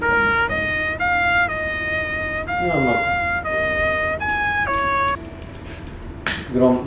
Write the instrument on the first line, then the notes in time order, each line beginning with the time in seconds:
trumpet
0.01 A#4
0.49 D#5
0.99 F5
1.48 D#5
2.47 F5
3.44 D#5
4.19 G#5
4.66 C#5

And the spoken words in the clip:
Gromnokra. Gromnok. Grom,